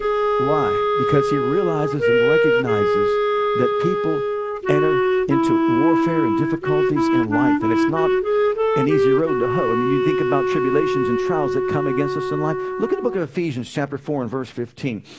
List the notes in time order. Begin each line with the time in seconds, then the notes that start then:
0.00 G#4
1.98 A#4
2.64 G#4
4.62 F#4
5.27 E4
6.61 F#4
6.92 E4
7.27 D4
7.58 E4
7.92 F#4
8.21 G#4
8.55 A4
8.87 G4
9.23 F#4